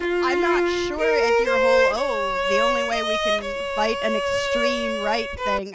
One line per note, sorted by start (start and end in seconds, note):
0.00 0.97 F4
0.98 1.44 A#4
1.44 1.93 C5
1.96 2.92 C#5
2.92 3.40 D#5
3.41 5.36 C#5
5.37 5.59 B4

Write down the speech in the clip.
I'm not sure if your whole oh the only way we can fight an extreme right thing.